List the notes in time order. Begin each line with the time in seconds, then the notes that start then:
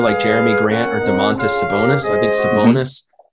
0.00 G#3 G#4 B4 F5
0.69 A#3 C#4 A#4 F#5
1.00 C4 D#4
1.37 C#4 F4 G#4 F5
1.69 G4 A#4
2.02 G#3 G#4 C5 D#5
2.37 F#4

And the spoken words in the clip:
like Jeremy Grant or Demontis Sabonis. I think mm-hmm. Sabonis mm-hmm.